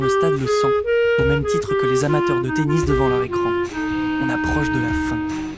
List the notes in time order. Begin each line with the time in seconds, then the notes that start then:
0.00 G4
0.43 G#4
0.83 A#4
1.42 G#4
1.66 G4
2.05 F4
2.45 D#4
2.66 F4
2.86 G4
3.28 F4
3.70 D#4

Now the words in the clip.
le stade le sent, au même titre que les amateurs de tennis devant leur écran. On approche de la fin.